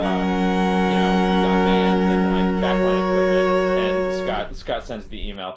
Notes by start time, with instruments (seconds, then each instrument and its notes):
0.00 cello F#3, viola C#4, violin A#4 F#5
2.62 viola F#4, violin C#5